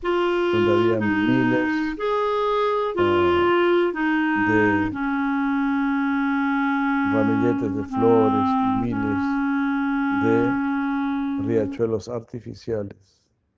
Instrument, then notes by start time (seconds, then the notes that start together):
clarinet
0.02 F4
0.98 D#4
1.97 G#4
2.95 F4
3.93 D#4
4.91 C#4
7.88 C4
8.87 C#4